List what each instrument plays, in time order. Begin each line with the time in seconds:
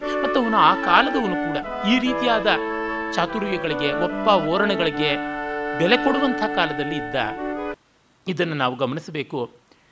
0.00 bassoon D4, clarinet F#4, oboe A4, flute D5
0.40 bassoon C#4, clarinet E4, flute A5
0.81 flute G5
1.21 bassoon D4, clarinet D4, flute F#5
1.61 bassoon G#3, clarinet B3, oboe B4, flute E5
2.02 bassoon E3, clarinet E4, oboe G#4, flute D5
2.44 bassoon A3, oboe A4, flute C#5
3.26 bassoon E3, oboe G4, flute B4
3.48 flute C#5
3.65 bassoon B3, clarinet D4, oboe F#4, flute D5
3.89 bassoon A3
4.08 bassoon G3, oboe B4, flute E5
4.48 bassoon A3, clarinet C#4, oboe A4
4.88 bassoon D3, clarinet D4, flute F#5
7.17 clarinet E4
7.35 bassoon D4, clarinet F#4
7.53 clarinet G#4, oboe B4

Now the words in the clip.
ಮತ್ತು ಅವನು ಆ ಕಾಲದವನು ಕೂಡ ಈ ರೀತಿಯಾದ ಚಾತುರ್ಯಗಳಿಗೆ, ಒಪ್ಪ ಓರಣಗಳಿಗೆ ಬೆಲೆ ಕೊಡುವಂಥ ಕಾಲದಲ್ಲಿ ಇದ್ದ. ಇದನ್ನು ನಾವು ಗಮನಿಸಬೇಕು.